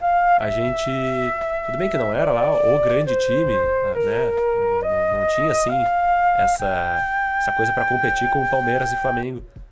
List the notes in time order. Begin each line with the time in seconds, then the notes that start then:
0.00 F5
0.39 E5
2.17 D5
3.06 C5
3.94 A#4
4.82 D#5
5.69 F5
6.58 G5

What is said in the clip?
a gente. Tudo bem que não era lá o grande time, né? Não, não, não tinha, assim, essa essa coisa para competir com o Palmeiras e Flamengo.